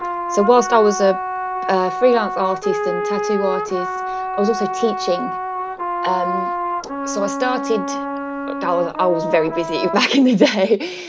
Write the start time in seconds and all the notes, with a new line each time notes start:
0.00 F4
0.55 F#4
2.62 G#4
3.68 F#4
5.78 F4
6.87 C#4
8.94 D#4
9.48 E4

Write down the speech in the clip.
so, whilst I was a, a freelance artist and tattoo artist, I was also teaching. Um, so, I started, I was, I was very busy back in the day.